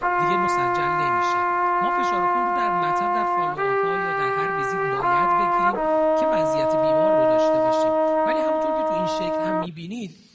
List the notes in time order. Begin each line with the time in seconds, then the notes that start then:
0.02 F4
3.57 G4
5.02 F4
5.74 D#4